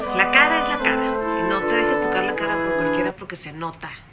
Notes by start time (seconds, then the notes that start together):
0.00 G#3 B3 B4 D5
0.77 A3 C4 C5
1.19 E4 A4
1.58 D3 F4 B4
1.96 B3
2.33 E3 E4 G#4
2.73 D4